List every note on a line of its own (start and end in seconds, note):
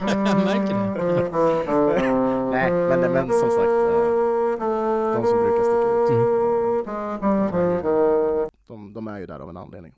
0.00 0.97 G3
0.97 1.29 F3
1.31 1.64 E3
1.65 1.94 D3
1.94 2.59 C3
2.60 3.25 F3
3.27 4.57 A#3
4.59 5.20 A3
5.20 6.83 A#3
6.85 7.18 G#3
7.21 7.51 G3
7.51 7.82 F3
7.82 8.47 D#3